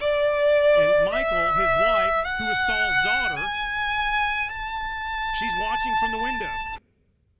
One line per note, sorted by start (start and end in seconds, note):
0.00 1.12 D5
1.12 2.24 E5
2.24 3.36 F#5
3.36 4.49 G#5
4.49 6.76 A5